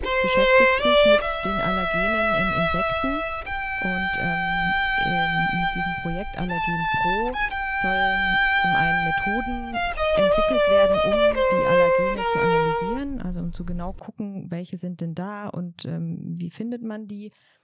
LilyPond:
\new Staff \with { instrumentName = "violin" } { \time 4/4 \tempo 4 = 148 c''2 d''4 e''4~ | e''1~ | e''8 g''2.~ g''8~ | g''1 |
a''2 gis''8 g''4.~ | g''1 | f''8 dis''8 d''8 dis''8 d''4 dis''8 d''8 | c''2 ais'2 | }